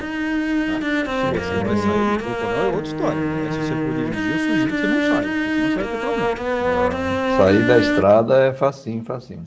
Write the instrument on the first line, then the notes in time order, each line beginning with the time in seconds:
cello
0.00 D#4
0.81 D4
1.06 C4
1.37 A#3
1.65 G#3
2.19 A#3
2.73 D#3
4.13 D#4
4.70 D4
5.22 D#4
5.81 A#3
6.36 B3
6.91 C4
7.47 D4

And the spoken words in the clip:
Tá? Se você vai sair do corpo ou não, é outra história. Né? Se você for dirigir, eu sugiro que você não saia, porque senão você vai ter problema. Ah, sair da estrada é facinho, facinho.